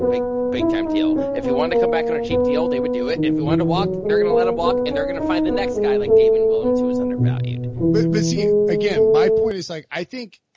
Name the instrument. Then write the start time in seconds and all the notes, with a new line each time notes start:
tuba
0.00 B3
0.59 E4
0.85 D#4
1.15 C#4
1.43 B3
1.71 A#3
2.29 B3
3.15 D#3
3.47 E3
3.77 F#3
4.03 G#3
4.29 A#3
4.62 B3
4.90 C#4
5.19 D#4
5.48 B3
5.74 G#3
6.07 A3
6.62 B3
7.18 B2
7.79 E3
8.35 G#3
8.94 A3